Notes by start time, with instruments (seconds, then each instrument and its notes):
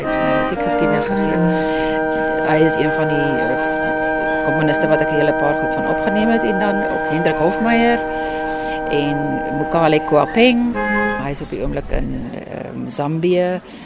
0.00 cello C4, horn D#4, oboe G4, flute D#5
0.53 cello A#3, horn D4, oboe A#4, flute F5
0.79 cello G#3
1.07 cello G3, horn D#4, flute G5
1.33 cello F3
1.59 cello D#3
10.72 cello G#3, oboe G#4, flute C5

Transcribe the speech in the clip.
het my musiekgeskiedenis gegee. Hy is een van die uh, komponiste wat ek 'n hele paar goed van opgeneem het en dan ook Hendrik Hofmeyer en Mukale Kwapeng Hy is op die oomblik in um, Zambië.